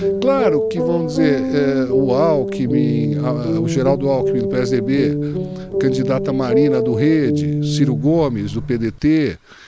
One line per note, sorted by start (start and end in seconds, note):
0.00 0.37 G3
0.37 0.75 A3
0.76 1.14 B3
1.14 1.88 C4
1.88 2.64 G3
2.67 3.42 D3
3.43 3.81 E3
3.84 4.18 F#3
4.18 4.94 G3
4.95 5.33 D3
5.33 5.71 F#3
5.72 6.48 G3
6.48 7.22 A3
7.22 7.98 D3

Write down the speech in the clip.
Claro que vão dizer é, o Alckmin, a, o Geraldo Alckmin do PSDB, candidata Marina do Rede, Ciro Gomes do PDT